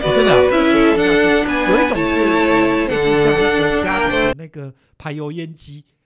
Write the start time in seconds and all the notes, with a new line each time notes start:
0.00 B3 F#4 B4 D5
0.50 C#4 E4 E5
0.72 A4
0.96 D4 F#5
1.46 B3 B4 G#5
1.93 A3 E4 C#5 A5
2.87 D3 D4 A4 F#5
3.38 D4
3.84 A#3 A#4 G5
4.09 A3 C5